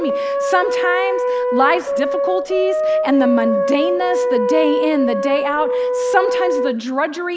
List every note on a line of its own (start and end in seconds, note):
0.00 0.60 C#5
0.60 1.82 B4
1.84 2.45 C#5
2.48 3.08 D#5
3.08 3.99 C#5
3.99 4.90 B4
4.90 5.51 C#5
5.55 6.77 B4